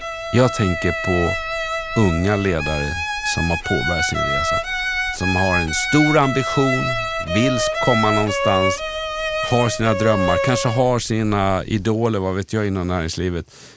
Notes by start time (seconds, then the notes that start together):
0.00 E5
2.58 G#5
3.63 F#5
4.14 E5
4.64 F#5
5.19 G#5
5.67 F#5
6.22 E5
7.27 D#5
7.74 E5
8.27 C#5
8.77 D#5
9.83 C#5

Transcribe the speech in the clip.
Jag tänker på unga ledare som har påbörjat sin resa. Som har en stor ambition, vill komma någonstans, har sina drömmar, kanske har sina idoler, vad vet jag, inom näringslivet.